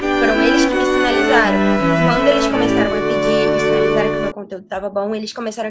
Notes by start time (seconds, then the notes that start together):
0.00 B3 D4 G4 G5
0.34 C#4 E4
0.70 D4 F#4 F#5
1.08 A3 G4
1.26 A4
1.42 G3 B4 E5
1.79 E3 C#4
1.99 B3
2.14 A3 C#4
2.51 A2 A4 D5
2.67 G4
2.87 D3 A3 F#4